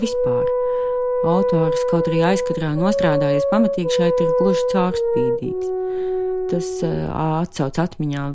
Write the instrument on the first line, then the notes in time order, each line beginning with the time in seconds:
horn
0.00 B4
2.74 C#5
3.81 B4
4.89 A#4
5.42 F#4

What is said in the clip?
vispār. Autors, kaut arī aizkadrā nostrādājies pamatīgi, šeit ir gluži caurspīdīgs. Tas uh, atsauc atmiņā